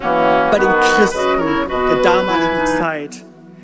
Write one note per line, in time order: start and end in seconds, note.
0.00 0.56 E3
0.00 0.56 A#3
0.00 0.56 C#4
0.00 0.54 F#4
0.54 1.13 D#3
0.54 1.12 B3
0.54 1.10 F#4
0.54 1.11 B4
1.10 1.70 C#3
1.10 1.42 F#4
1.10 1.37 B4
1.10 1.40 D#5
1.37 1.66 E4
1.37 1.65 A#4
1.37 1.68 C#5
1.66 2.26 B2
1.66 2.22 F#4
1.66 2.82 B4
1.66 1.96 D#5
1.96 2.24 B4
2.26 2.83 E3
2.26 2.56 E4
2.26 2.83 G#5
2.56 2.83 D#4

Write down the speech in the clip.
bei den Christen der damaligen Zeit,